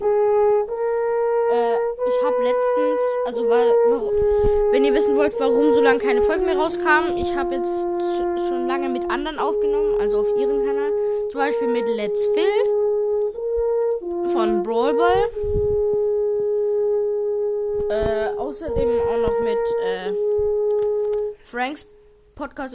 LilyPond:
\new Staff \with { instrumentName = "horn" } { \time 4/4 \tempo 4 = 90 gis'4 ais'2 b'4~ | b'4 ais'4 gis'2 | ais'4 gis'8 fis'8 f'2~ | f'2 gis'2~ |
gis'4 ais'4 gis'2 | ais'4 f'4 ais'4 gis'4~ | gis'1 | ais'2 gis'2 | }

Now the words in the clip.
äh, ich habe letztens, also war, wenn ihr wissen wollt, warum so lange keine Folgen mehr rauskamen, ich habe jetzt schon lange mit anderen aufgenommen, also auf ihrem Kanal. Zum Beispiel mit Let's Phil von Brawl Ball. Äh, außerdem auch noch mit äh, Franks Podcast